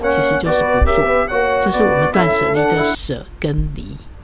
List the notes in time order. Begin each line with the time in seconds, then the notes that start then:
0.00 A#3 C#4 C#5 F#5
0.44 B3 F#4 B4 D5
0.84 C#4 G4 A#4 E5
1.04 B3 B4
1.28 A#3 F#4 C#5 F#5
1.72 B3 B4 D5
2.13 C#4 E4 A4 E5
2.54 D4 F#5
2.76 E4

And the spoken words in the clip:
其实就是不做。就是我们断舍离的舍跟离。